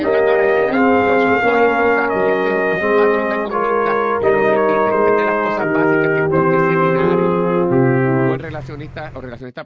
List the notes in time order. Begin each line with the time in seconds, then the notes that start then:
0.00 A#3 C#4 G4 D#5
0.69 C4 G#4 F5
1.41 A#3 C#4 A#4
2.09 F#3 D#5
2.79 G#3 C4 G#4
3.49 F4 A#4 C#5
4.21 G3 D#4 D#5
4.55 C#5
4.91 G#3 C5
5.23 G#4
5.59 D#3 G4 A#4
6.29 E3 C4 C5
6.98 F3 G#4
7.35 F4
7.69 C3 G4
8.02 E4